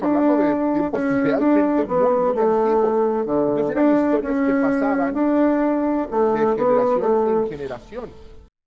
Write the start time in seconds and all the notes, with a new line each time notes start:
0.00 D4
0.91 C#4
1.38 D4
1.87 B3
2.34 A3
3.25 D3
3.74 D4
4.21 C#4
5.13 D4
6.10 A3
6.56 B3
7.00 A3